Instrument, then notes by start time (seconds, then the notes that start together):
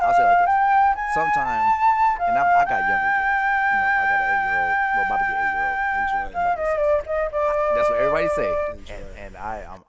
flute
0.00 F5
0.46 G5
0.95 G#5
1.44 A5
2.18 F5
2.65 G5
6.33 F5
6.56 D#5
6.77 D5
7.06 D#5
7.31 D5